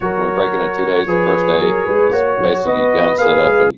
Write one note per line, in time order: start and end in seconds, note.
0.00 1.05 F#3
0.00 1.07 F#4
0.00 1.07 A#4
0.00 2.64 C#5
1.05 1.59 F3
1.05 2.11 G#4
1.05 1.59 B4
1.59 1.86 F#3
1.59 1.85 A#4
1.85 2.11 G#3
1.85 2.12 B4
2.11 2.37 A#3
2.11 3.17 F#4
2.11 2.65 C#5
2.39 2.65 F#3
2.65 3.17 B3
2.65 3.70 B4
2.65 3.17 D#5
3.17 3.44 A#3
3.17 3.70 G#4
3.17 3.70 F5
3.45 3.70 G#3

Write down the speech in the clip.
when we're breaking into two days. The first day is basically gun set up and